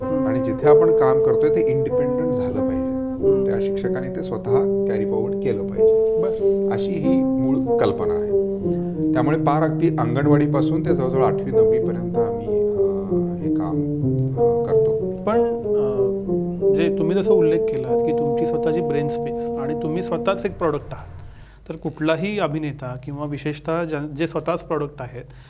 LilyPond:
\new Staff \with { instrumentName = "tuba" } { \time 4/4 \tempo 4 = 94 c'4 a2 b4 | c'4 g4 fis4 g4~ | g4 a4 g4 c'4 | ais8 gis8 g8 f8 dis2 |
d8 dis8 f8 g8 a8 f8 ais8 gis8 | g8 f8 dis8 d8 c8 ais8 a8 fis8 | ais8 gis8 g8 f8 g4 a4 | ais1 | }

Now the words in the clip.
आणि जिथे आपण काम करतोय ते इंडिपेंडंट झालं पाहिजे. त्या शिक्षकांनी ते स्वतः कॅरी फॉरवर्ड केलं पाहिजे अशी ही मूळ कल्पना आहे त्यामुळे पार अगदी अंगणवाडीपासून ते जवळजवळ आठवी नववीपर्यंत आम्ही हे काम करतो पण जे म्हणजे तुम्ही जसं उल्लेख केलात की तुमची स्वतःची ब्रेन स्पेस आणि तुम्ही स्वतःच एक प्रॉडक्ट आहात. तर कुठलाही अभिनेता किंवा विशेषतः ज्या जे स्वतःच प्रॉडक्ट आहेत